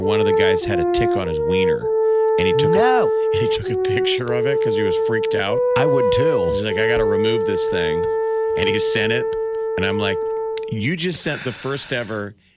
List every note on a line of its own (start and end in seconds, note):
0.00 0.61 A4
0.61 1.21 F4
1.22 1.80 A#4
1.80 3.62 A4
3.62 4.23 F#4
4.26 5.46 A4
5.46 6.67 B4
6.67 10.91 A4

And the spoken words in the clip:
One of the guys had a tick on his wiener, and he took No. a, and he took a picture of it because he was freaked out. I would too. He's like, I got to remove this thing. And he sent it. And I'm like, you just sent the first ever